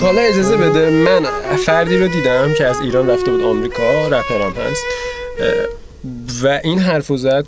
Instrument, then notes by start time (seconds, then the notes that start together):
viola
0.00 C5
0.41 G#4
0.82 A#4
1.24 G#4
1.45 F#4
1.66 G#4
1.87 A#4
2.06 B4
2.45 A#4
2.67 G#4
2.90 F#4
3.71 B4
4.13 C#5
4.55 B4
5.36 A#4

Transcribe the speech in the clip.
حالا اجازه خب. بده. من فردی رو دیدم که از ایران رفته بود آمریکا رپرم هست. و این حرفو زد.